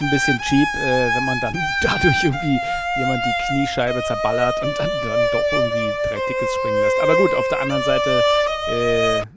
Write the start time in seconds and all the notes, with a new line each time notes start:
0.00 G5
0.38 G#5
1.53 G5
2.32 F5
3.86 D#5
4.62 D5
6.15 C5
7.69 D5
8.47 D#5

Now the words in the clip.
ein bisschen cheap, äh, wenn man dann dadurch irgendwie jemand die Kniescheibe zerballert und dann, dann doch irgendwie drei Tickets springen lässt. Aber gut, auf der anderen Seite, äh, er